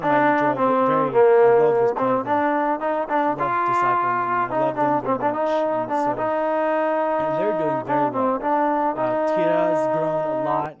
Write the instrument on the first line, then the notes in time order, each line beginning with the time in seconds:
trombone
0.02 D4
0.56 C4
1.12 A#3
1.97 C4
2.25 D4
2.80 D#4
3.09 D4
3.39 F4
4.50 D#4
4.75 D4
5.05 C4
5.21 D4
5.33 D#4
5.88 D4
6.17 D#4
7.87 D4
8.12 C4
8.41 D4
8.96 D#4